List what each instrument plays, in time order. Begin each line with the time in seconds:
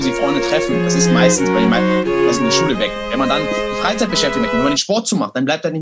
0.00 cello A#3, viola F4, violin A#4 C#5
0.68 cello F3, violin G#4
1.04 viola D#4, violin C5
1.36 cello F#3, viola C#4, violin F#4 A#4
1.71 viola D#4, violin C5
2.03 cello C#3, viola F4, violin G#4 C#5
2.37 viola F#4, violin A#4
2.72 cello G#3, viola G#4, violin C5 D#5
4.08 violin B4 E5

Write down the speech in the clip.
sie Freunde treffen, das ist meistens bei den meisten die Schule weg. Wenn man dann die Freizeitbeschäftigung weg, wenn man den Sport zumacht, dann bleibt da nicht